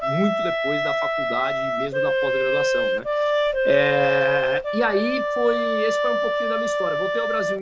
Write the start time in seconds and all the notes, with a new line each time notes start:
0.00 E5
1.91 C5
3.04 D5
3.53 C5
4.63 D5